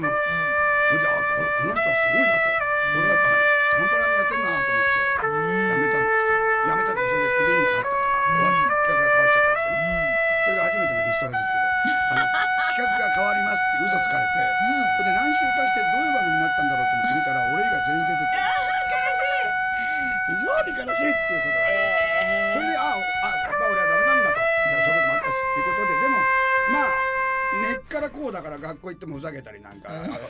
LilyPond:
\new Staff \with { instrumentName = "trumpet" } { \time 4/4 \tempo 4 = 69 d''2 e''4 d''4~ | d''4 cis''4 a'2 | b'4 cis''4 d''4 e''4~ | e''4 fis''2.~ |
fis''1~ | fis''1 | e''2 fis''4 d''4 | e''4 c''2. | }